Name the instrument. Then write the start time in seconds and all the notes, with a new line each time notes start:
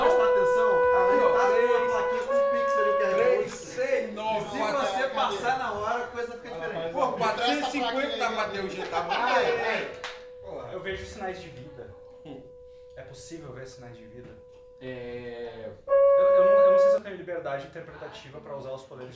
horn
0.01 B4
2.27 C#5
3.40 B4
15.87 C#5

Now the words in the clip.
prestar atenção, Aqui, a ó, passa com uma plaquinha com um pix ali, o QR 3, Code. 6, 9, Se você passar na hora, a coisa fica diferente. Pô, 450 dá pra ter um jantar maneiro. Eu vejo sinais de vida. É possível ver sinais de vida? É. Eu, eu, não, eu não sei se eu tenho liberdade interpretativa pra usar os poderes